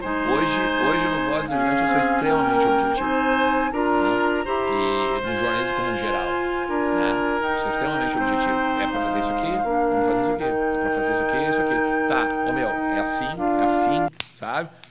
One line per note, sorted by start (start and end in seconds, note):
0.00 1.48 G#3
0.00 1.51 D#4
0.00 1.48 C5
0.00 1.47 G#5
1.47 1.85 C#4
1.47 2.98 C#4
1.47 2.24 G#4
1.47 2.21 F5
1.86 2.23 C4
2.23 2.99 A#3
2.23 2.96 A#4
2.23 2.97 G5
2.96 3.71 C4
2.96 3.72 D#4
2.96 3.70 C5
2.96 3.71 G#5
3.71 4.45 D4
3.71 4.45 F4
3.71 4.45 A#4
3.71 5.20 A#5
4.45 5.21 E4
4.45 5.19 G4
4.45 6.67 C5
5.22 6.68 F4
5.22 7.41 F4
5.22 7.42 G#5
6.68 7.40 D4
6.68 8.17 A#4
7.40 8.14 D#4
7.40 9.63 D#4
7.40 8.90 G5
8.17 8.91 C4
8.17 9.67 C5
8.91 9.63 G#3
8.91 10.38 F5
9.63 10.37 A#3
9.63 10.38 D4
9.63 14.08 A#4
10.38 12.60 D#3
10.38 13.35 D#4
10.38 13.34 G5
12.63 13.37 D#4
13.36 14.08 D4
13.36 14.08 F4
13.36 14.08 F5